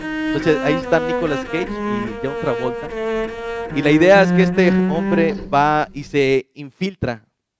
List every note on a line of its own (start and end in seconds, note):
0.00 0.41 D#4
0.42 0.83 C4
0.83 1.25 B3
1.27 1.46 C4
1.46 1.66 A#3
1.67 2.07 G#3
2.07 2.89 A#3
2.89 3.29 A3
3.29 3.70 A#3
3.70 4.12 D#3
4.14 4.53 F3
4.53 4.94 F#3
4.95 5.36 G3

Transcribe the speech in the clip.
Entonces ahí están Nicolas Cage y John Travolta. Y la idea es que este hombre va y se infiltra